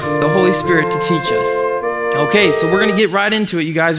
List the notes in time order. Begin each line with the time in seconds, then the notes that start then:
0.00 D3 F4 A#4 D5
0.32 D#3
0.61 F3 A4 C5
1.22 A3 C5
1.80 A#3 A#4 D5
2.39 A3 G4 D#5
2.72 G3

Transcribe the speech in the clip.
the Holy Spirit, to teach us. Okay, so we're going to get right into it, you guys.